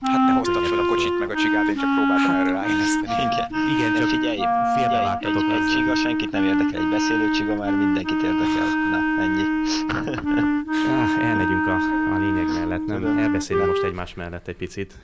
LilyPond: \new Staff \with { instrumentName = "clarinet" } { \time 4/4 \tempo 4 = 138 c'4 f'2 dis'4 | cis'2 dis'4 ais4 | dis'2 ais2 | dis'2~ dis'8 d'4 dis'8~ |
dis'4. d'4 dis'4.~ | dis'2.~ dis'8 d'8~ | d'8 dis'2.~ dis'8~ | dis'2 d'4 g'4 | }